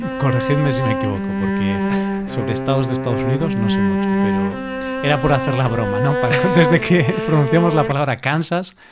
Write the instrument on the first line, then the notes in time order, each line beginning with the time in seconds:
cello
0.00 C4
1.13 G3
2.26 C3
3.39 G3
4.51 C4
5.67 B3
6.77 A3